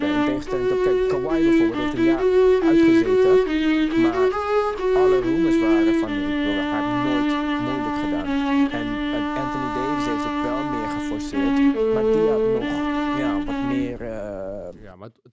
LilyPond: \new Staff \with { instrumentName = "viola" } { \time 4/4 \tempo 4 = 138 d'4 fis'2 e'4 | d'8 e'8 fis'4 e'4 fis'4 | dis'4 e'8 fis'8 gis'4 fis'4 | e'2 d'2~ |
d'2. cis'4 | d'1~ | d'2 cis'4 a4~ | a4 d'2 cis'4 | }